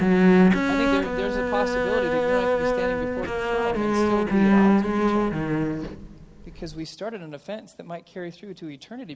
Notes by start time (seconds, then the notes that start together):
0.00 F#3
0.54 C#4
1.03 B3
3.25 A#3
3.75 G#3
4.30 G3
4.82 G#3
5.31 D#3